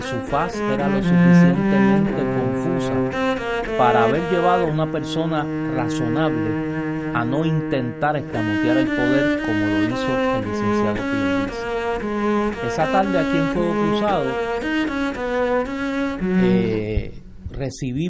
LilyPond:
\new Staff \with { instrumentName = "cello" } { \time 4/4 \tempo 4 = 115 c'8 ais8 gis8 g8 f4 g4 | c2 c'8 ais8 a4 | ais4 dis2.~ | dis1 |
dis'4 d'4 dis'4 c'4 | gis4 cis'4 ais4 gis4 | ais8 c'8 cis'4 gis4 ais4 | dis'8 cis'8 b4 cis'4 fis4 | }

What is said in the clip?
su faz era lo suficientemente confusa para haber llevado a una persona razonable a no intentar escamotear el poder como lo hizo el licenciado Pierluisi. Esa tarde aquí en Fuego Cruzado eh, recibí